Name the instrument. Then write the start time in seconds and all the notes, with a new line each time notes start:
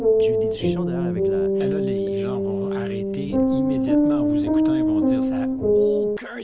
tuba
0.00 A3
0.62 F3
1.15 G3
3.32 C4
3.87 D4
4.46 D#4
5.01 C4
5.61 G#3